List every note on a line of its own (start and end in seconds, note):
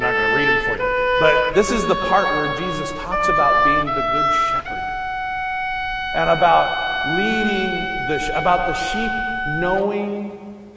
0.00 0.77 A4
0.78 1.52 B4
1.52 3.06 C#5
3.10 3.85 D5
3.85 4.62 E5
4.64 9.82 F#5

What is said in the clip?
not going to read them for you. But this is the part where Jesus talks about being the good shepherd and about leading the about the sheep knowing